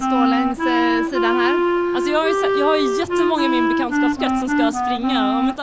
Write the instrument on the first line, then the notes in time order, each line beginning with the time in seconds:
clarinet
0.00 C4
0.56 E4
1.11 F4
2.21 G4
3.07 F4
3.34 E4
3.88 D4
4.16 C4
4.45 D4
4.71 B3
4.99 C4